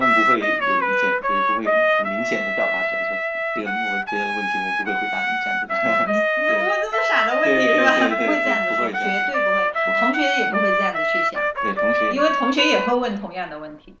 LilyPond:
\new Staff \with { instrumentName = "trumpet" } { \time 4/4 \tempo 4 = 148 e''4 dis''8 cis''8 b'4 cis''4 | dis''4 e''2.~ | e''4 fis''4 gis''2 | fis''2 e''4 dis''4~ |
dis''4 e''4 dis''2 | e''2 fis''4 d''4 | e''4 fis''4 d''4 e''4 | d''8 cis''8 d''4 cis''4 b'4 | }